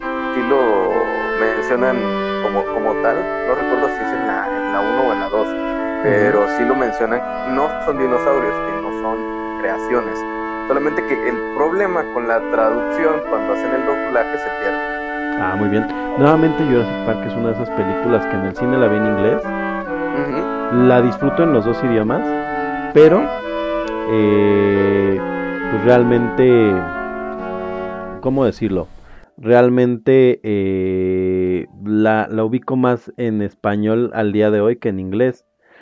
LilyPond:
<<
  \new Staff \with { instrumentName = "flute" } { \time 4/4 \tempo 4 = 68 c''2 d''4. e''8 | fis''4 g''4 e''4 fis''4 | e''4 d''4 cis''2~ | cis''2 d''4 e''4 |
fis''2. e''4~ | e''4 d''4 cis''8 b'8 cis''4 | d''8 e''8 fis''4 e''8 d''8 cis''4 | b'4 a'4 gis'8 fis'4. | }
  \new Staff \with { instrumentName = "oboe" } { \time 4/4 g'4 a'4 b'4 a'4~ | a'4 b'4. a'4. | b'4 gis'4 a'2~ | a'2~ a'8 gis'8 a'4~ |
a'2 b'2 | a'8 g'8 fis'4 g'8 fis'8 e'4 | fis'8 g'8 a'4 b'4. a'8~ | a'8 gis'4 fis'8 f'4 cis'4 | }
  \new Staff \with { instrumentName = "clarinet" } { \time 4/4 e'4. fis'8 g'2 | fis'8 e'8 d'4 e'4 d'4 | b4 e'2.~ | e'2 d'4 e'4 |
d'1 | cis'4 d'8 fis'8 e'8 d'8 cis'8 b8 | a4 d'8 cis'8 b8 e'4. | fis'8 cis'4. b8 a4. | }
  \new Staff \with { instrumentName = "bassoon" } { \time 4/4 c'8 b8 a4 g4 d4 | d'8 cis'8 b4 cis'4 d'4 | gis4 e4 a2~ | a2 b4 cis'4 |
d'4. cis'8 b8 a8 g4 | a4 b8 a8 g8 e8 a8 g8 | fis8 e8 d4 gis4 a4 | dis8 f8 fis4 cis4 fis,4 | }
>>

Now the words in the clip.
sí lo mencionan como, como tal, no recuerdo si es en la, en la 1 o en la 2, pero sí lo mencionan, no son dinosaurios, sino son creaciones. Solamente que el problema con la traducción cuando hacen el doblaje se pierde. Ah, muy bien. Nuevamente Jurassic Park es una de esas películas que en el cine la vi en inglés. La disfruto en los dos idiomas, pero eh, pues realmente, ¿cómo decirlo? Realmente eh, la, la ubico más en español al día de hoy que en inglés.